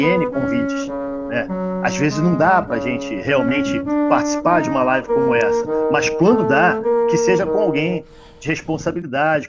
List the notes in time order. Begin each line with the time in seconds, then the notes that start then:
0.00 B3
0.31 C#4
0.86 C#3
1.48 F#3
2.09 G#3
2.66 C#3
3.25 C#4
3.85 D4
4.43 D#4
5.07 A#3
5.65 D#3
6.24 A3
6.82 A#3
7.41 D#3